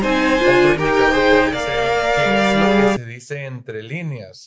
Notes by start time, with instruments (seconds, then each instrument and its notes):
0.00 cello C4, viola D#4, violin C5 G#5
0.40 cello D4, viola F4
0.77 cello D#4, viola G4, violin A#4 G5
1.11 viola G#4, violin C5
1.52 cello A#3, viola A#4, violin D5 F5
2.24 cello G3
2.59 viola G#4